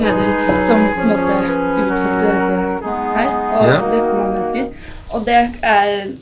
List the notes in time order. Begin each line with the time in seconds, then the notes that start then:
0.00 G#3 D#4 G#4 B4
0.45 F#3
0.94 F3 C#4 C#5
1.46 B4
1.86 F#3 F#4 A#4
2.80 G#3 B3 D#4 G#4
3.75 D#3 A#3 F#4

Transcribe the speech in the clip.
leder som på en måte utførte dette her, og Ja. drepte mange mennesker. Og det er